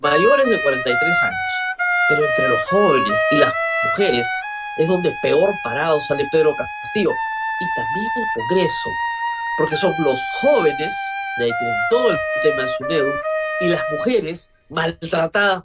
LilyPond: \new Staff \with { instrumentName = "trumpet" } { \time 4/4 \tempo 4 = 136 cis''4 dis''4 f''4 fis''4 | f''4 dis''4 cis''4 dis''4 | e''4 fis''4 gis''2~ | gis''1 |
a''2. ais''4~ | ais''2 g''2~ | g''2 f''4 dis''4~ | dis''4 d''4 dis''2 | }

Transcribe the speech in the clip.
mayores de 43 años. Pero entre los jóvenes y las mujeres es donde peor parado sale Pedro Castillo. Y también el Congreso, porque son los jóvenes, de ahí tienen todo el tema de su NEDU, y las mujeres maltratadas